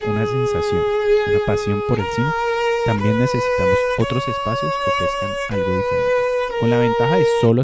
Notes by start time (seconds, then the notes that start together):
0.00 G#4
1.98 A#4
2.99 B4
4.00 C#5
5.51 B4
6.50 A#4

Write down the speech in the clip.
una sensación, una pasión por el cine, también necesitamos otros espacios que ofrezcan algo diferente. Con la ventaja de solo